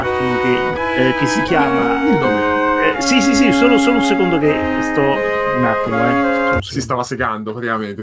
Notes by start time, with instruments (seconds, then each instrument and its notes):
0.00 double bass D#4, clarinet F#4, flute B4, trumpet F#5
0.75 double bass E4, clarinet E4, trumpet G#5
1.11 clarinet D#4
1.47 double bass A#3, clarinet C#4, flute C#5, trumpet F#5
1.86 flute A#4
2.21 double bass G#3, clarinet D#4, flute C5
2.93 double bass C#4, clarinet C#4, flute G#4, trumpet F5
4.41 double bass C4, clarinet D#4, trumpet D#5
5.12 double bass G#3, clarinet G#4, flute C5
5.89 double bass C#4, flute C#5, trumpet F5
6.23 flute C5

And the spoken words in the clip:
attimo che, eh, che si chiama... Il nome eh, sì, sì, sì, solo, solo un secondo che sto... Un attimo, eh. Un si stava segando praticamente.